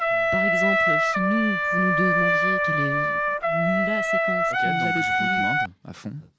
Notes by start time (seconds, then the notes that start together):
0.00 E5
1.13 D5
3.42 E5
4.53 F#5